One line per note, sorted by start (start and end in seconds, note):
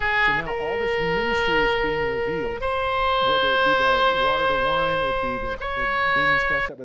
0.00 0.42 G#4
0.46 2.61 A#4
2.61 5.56 C5
5.60 6.69 C#5